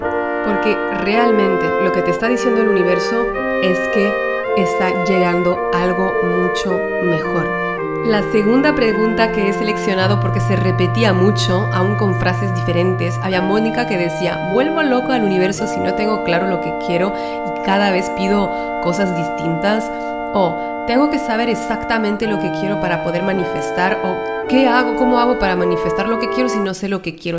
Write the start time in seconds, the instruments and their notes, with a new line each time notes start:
0.00 tuba A#3, trombone D4, horn F4, trumpet A#4
1.10 tuba A3, trombone C4, trumpet C5
2.21 tuba G3, trombone G4, horn A#4, trumpet D5
3.33 tuba C4, horn C5, trumpet D#5
3.90 tuba A#3
4.43 tuba A3, trombone F4, trumpet F5
5.54 tuba A#3, horn A#4, trumpet D5
6.10 tuba A3
6.66 tuba G3, trombone D#4, trumpet D#5
7.21 tuba F3, trombone F4, trumpet D5
7.76 tuba D#3, trombone G4, trumpet C5
8.88 tuba F3, trombone F4, horn A4
9.99 tuba A#2, horn A#4, trumpet D5
13.30 tuba D#3, trombone D#4, trumpet G5
14.47 tuba G3
14.99 tuba D#3
15.55 tuba A#3, trombone D4, trumpet F5
22.22 tuba D#3, trombone D#4, trumpet G5
23.30 tuba C#4, trombone E4, horn A4
24.45 tuba D4, trombone D4, trumpet F#5
25.55 tuba A3, trombone E4, trumpet C#5
26.12 horn G4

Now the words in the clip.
porque realmente lo que te está diciendo el universo es que está llegando algo mucho mejor. La segunda pregunta que he seleccionado porque se repetía mucho, aún con frases diferentes, había Mónica que decía, vuelvo loco al universo si no tengo claro lo que quiero y cada vez pido cosas distintas. O tengo que saber exactamente lo que quiero para poder manifestar o qué hago, cómo hago para manifestar lo que quiero si no sé lo que quiero.